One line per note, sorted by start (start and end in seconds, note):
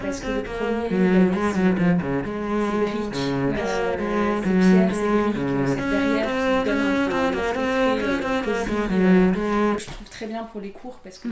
0.00 0.21 C#4
0.22 0.44 C4
0.45 0.89 A#3
0.89 1.33 F#3
1.33 1.54 G#3
1.54 1.77 F#3
1.77 2.00 F3
2.01 2.23 C#3
2.23 3.11 G#3
3.11 3.55 C#3
3.56 3.98 A#3
3.98 4.43 G#3
4.44 4.89 F#3
4.90 5.34 G#3
5.35 5.78 C#3
5.78 6.22 C#4
6.24 6.66 C4
6.66 7.11 C#4
7.11 7.33 C4
7.33 7.54 A#3
7.54 7.99 C4
8.00 8.22 C#4
8.22 8.44 C4
8.44 8.66 A#3
8.68 8.89 G#3
8.89 9.33 F#3
9.34 9.78 G#3